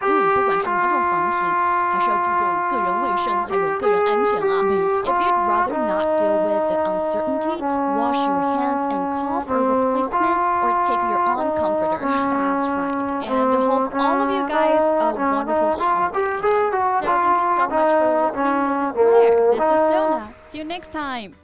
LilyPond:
\new Staff \with { instrumentName = "trombone" } { \time 4/4 \tempo 4 = 95 g'4 f'2.~ | f'4. g'8 gis'4 g'4 | f'4 dis'2. | cis'2. c'4 |
f'2 dis'4 cis'4~ | cis'4 c'4 cis'4 dis'4 | cis'8 dis'8 f'8 g'8 gis'8 fis'8 f'4 | dis'4 cis'4 ais4 dis'4 | }